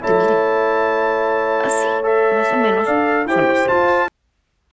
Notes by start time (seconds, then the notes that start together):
0.00 A3 E4 C#5 A5
2.03 A4 E5
2.84 D4 D5 F5
3.25 E4 G4 C5 G5
3.68 F4 A5